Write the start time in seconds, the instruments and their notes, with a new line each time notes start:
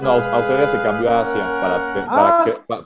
0.00 tuba G#3, trombone G#4, oboe B4, clarinet F5
1.04 tuba A#3, trombone C#4, oboe A#4, clarinet F#5